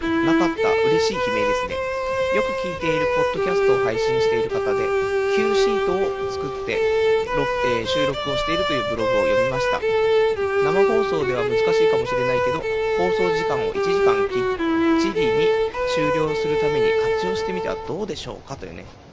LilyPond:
\new Staff \with { instrumentName = "violin" } { \time 4/4 \tempo 4 = 107 e'4 a'4 b'4 c''4~ | c''4 b'4 g'4 a'4 | g'1 | a'4 b'4 c''8 d''4. |
c''4 b'8 a'4 g'4. | fis'16 gis'16 a'4 b'4 a'4.~ | a'8 g'4 fis'8 e'4 a'4 | b'4 a'2. | }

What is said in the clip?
なかった嬉しい悲鳴ですね。よく聞いているポッドキャストを配信している方で、Q シートを作って、えー、収録をしているというブログを読みました。生放送では難しいかもしれないけど、放送時間を1時間きっ ちりに終了するために活用してみてはどうでしょうかというね、